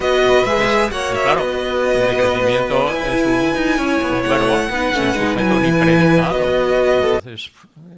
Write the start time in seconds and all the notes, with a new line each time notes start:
0.00 B3 F#4 B4 D#5
0.44 G#3 G#4 E5
0.90 A#3 F#4 C#5 F#5
1.14 E5
1.36 B3 B4 D#5
2.86 E4 G#5
3.54 D#4
3.77 C#4 C#5
4.01 B3
4.22 A3 F#5
4.69 B3 D#4 B4
4.93 A3 C#4
5.14 G#3 D#4
5.37 F#3 E4 G#5
5.63 E3
6.29 B3 F#4 D#5
7.01 A4